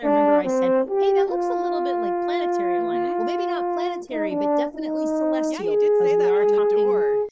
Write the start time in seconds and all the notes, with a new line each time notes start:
0.02 D4
0.43 C4
0.87 G4
1.28 F4
4.10 D#4
4.29 D4
4.74 D#4
5.59 G#4